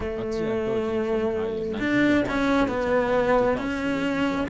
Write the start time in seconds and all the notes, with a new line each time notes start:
0.00 A3
1.79 D4
2.28 C#4
2.67 B3
3.57 C#4